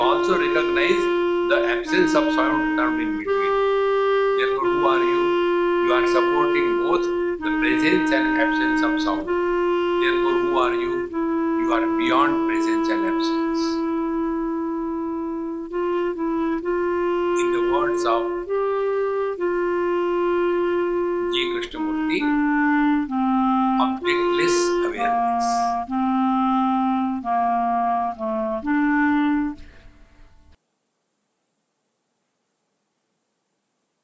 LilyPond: \new Staff \with { instrumentName = "clarinet" } { \time 4/4 \tempo 4 = 65 f'2 dis'4. g'8~ | g'4 f'2. | dis'2 f'2 | e'1~ |
e'4 f'8 e'8 f'2 | g'4 f'2~ f'8 dis'8 | d'4 c'4 f'4 ais4 | c'4. ais4 a8 d'4 | }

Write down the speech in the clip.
also recognize the absence of sound, sound in between. Therefore, who are you? You are supporting both the presence and absence of sound. Therefore, who are you? You are beyond presence and absence. In the words of J. Krishnamurti, objectless awareness.